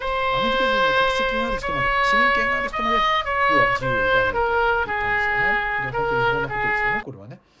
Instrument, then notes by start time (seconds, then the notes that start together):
oboe
0.00 C5
1.61 C#5
2.72 D#5
3.24 C#5
3.81 C5
4.33 A#4
4.86 G#4
5.92 A#4
6.49 G#4